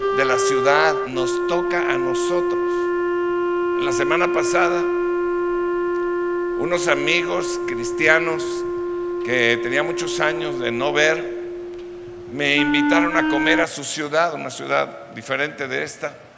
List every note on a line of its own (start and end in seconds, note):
0.00 1.09 G4
1.10 12.55 F4
12.55 13.09 D4
13.09 13.63 D#4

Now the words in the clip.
de la ciudad. Nos toca a nosotros. La semana pasada, unos amigos cristianos que tenía muchos años de no ver, me invitaron a comer a su ciudad, una ciudad diferente de esta,